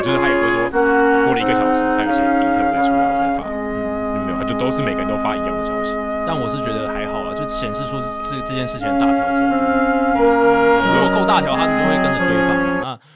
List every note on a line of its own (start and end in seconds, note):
0.00 0.71 C#3
0.00 0.70 F4
0.00 0.71 G#4
0.00 0.67 C#5
0.71 1.38 A#3
0.71 1.38 C#4
0.71 1.37 F#4
0.71 2.05 F#5
1.37 2.06 C4
1.37 2.73 D#4
1.37 10.13 G#4
2.05 2.73 C#4
2.05 3.40 F5
2.74 3.39 C#3
2.74 3.40 C#4
3.39 8.78 G#3
3.39 8.79 C4
3.39 8.80 D#5
8.79 11.48 C#4
8.79 9.48 C#4
8.79 10.82 F5
9.48 10.16 C4
10.14 10.83 A#3
10.14 11.49 A#4
10.83 11.50 F#3
10.83 12.18 D#5
11.48 11.81 G#3
11.48 12.15 C4
11.48 12.84 G#4
11.81 12.15 F#3
12.15 12.84 F3
12.15 12.82 C#4
12.15 12.84 C#5